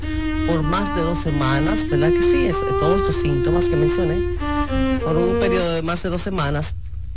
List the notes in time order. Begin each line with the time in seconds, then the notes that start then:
0.02 D#4
0.62 D4
1.27 D#4
1.88 F4
2.50 G4
3.12 F4
4.40 D4
4.67 C4
5.00 A#3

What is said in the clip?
por más de dos semanas, ¿verdad que sí? Es, todos estos síntomas que mencioné, por un periodo de más de dos semanas,